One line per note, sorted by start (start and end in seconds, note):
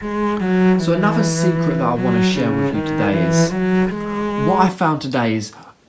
0.01 0.40 G#3
0.40 0.79 F#3
0.79 1.96 E3
1.97 2.34 F#3
2.34 2.73 C#3
2.73 3.12 D#3
3.12 3.50 E3
3.50 3.89 F#3
3.89 4.67 G#3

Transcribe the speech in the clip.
So, another secret that I want to share with you today is what I found today is